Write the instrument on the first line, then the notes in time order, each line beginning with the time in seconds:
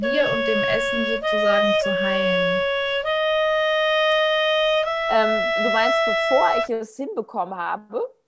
clarinet
0.02 C#5
1.21 D#5
1.82 C#5
3.04 D#5
4.84 E5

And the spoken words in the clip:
dir und dem Essen sozusagen zu heilen? Ähm, du meinst, bevor ich es hinbekommen habe?